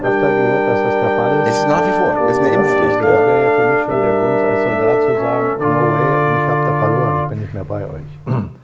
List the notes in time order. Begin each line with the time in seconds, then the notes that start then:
0.00 G3 D4 A#4 G5
1.74 A3 A4
2.15 A#3 G4 D5
3.00 A3 A4 F5
3.87 G3 A#4 E5
4.72 A3 A4
5.16 C#4
5.58 D3 F4 D5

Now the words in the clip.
öfter gehört, dass das der Fall ist. Das ist nach wie vor, das ist eine ja, Impfpflicht. also ja. das wäre ja für mich schon der Grund, als Soldat zu sagen, no way, mich habt ihr verloren, ich bin nicht mehr bei euch.